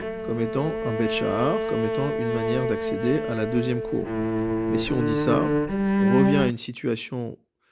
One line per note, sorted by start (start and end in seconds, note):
0.00 4.04 A3
4.04 4.85 A2
4.87 5.68 D3
5.68 6.49 G3